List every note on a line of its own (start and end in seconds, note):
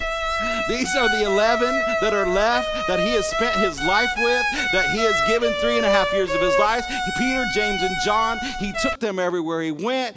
0.00 0.83 E5
0.83 1.25 F#5
1.25 2.50 E5
2.50 3.30 D#5
3.30 3.72 E5
3.77 4.16 F#5
4.16 4.55 G#5
4.55 4.97 F#5
4.97 5.38 E5
5.41 6.24 D5
6.27 6.68 C#5
6.68 8.74 F#5
8.74 8.95 E5